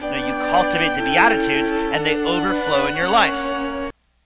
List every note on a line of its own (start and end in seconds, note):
0.00 0.99 B3
0.00 0.97 D4
0.00 0.97 D5
0.00 1.93 G5
0.97 1.97 C#4
0.97 1.94 E4
0.97 2.44 A4
1.93 2.93 D4
1.93 2.95 D4
1.93 3.90 F#5
2.45 2.94 B4
2.94 3.90 A#3
2.94 3.90 C#4
2.94 3.90 C#5